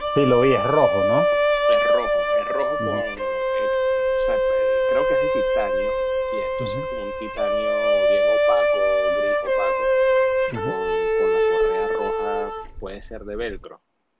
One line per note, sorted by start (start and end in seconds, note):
0.00 3.16 D5
3.18 7.36 C5
7.36 9.45 D5
9.45 10.51 C5
10.54 12.65 A4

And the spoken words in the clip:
Sí, lo vi, es rojo, ¿no? Es rojo, es rojo con, eh, o sea, creo que es de titanio y esto es como un titanio bien opaco, gris opaco, con, con la correa roja, puede ser de velcro